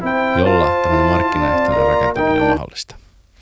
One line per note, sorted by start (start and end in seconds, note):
0.00 0.45 C4
0.00 0.43 E4
0.00 1.32 C5
0.00 0.45 G5
0.44 2.16 F4
0.44 0.87 F4
0.44 1.71 A5
0.88 1.31 E4
1.32 1.51 D4
1.32 2.16 D5
1.51 1.73 C4
1.71 2.17 A#3
1.71 2.13 A#5
2.15 2.38 D#4
2.15 2.57 D#4
2.15 2.57 A#4
2.15 2.57 G5
2.38 2.57 D4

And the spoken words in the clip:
jolla tämmöinen markkinaehtoinen rakentaminen on mahdollista.